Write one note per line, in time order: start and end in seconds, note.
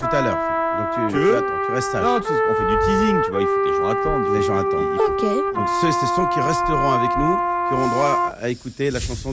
0.01 1.12 E4
1.13 2.24 G4
2.24 3.32 A4
3.32 5.55 G4
5.55 8.31 F4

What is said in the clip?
Tout à l'heure, Philippe. Donc tu, Tu veux? attends, tu restes sage. Non, tu sais, on fait du teasing, tu vois. Il faut que les gens attendent. Il Les faut gens attendent. il faut- Ok. Donc ceux, ce sont qui resteront avec nous, qui auront droit à écouter la chanson